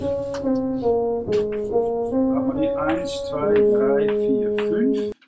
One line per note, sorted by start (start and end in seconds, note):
0.00 0.43 C#4
0.43 0.82 C4
0.82 1.25 A#3
1.26 1.69 G#3
1.71 2.11 A#3
2.11 2.54 C4
2.54 3.40 C#4
3.41 5.12 G#3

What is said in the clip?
hat man hier 1, 2, 3, 4, 5,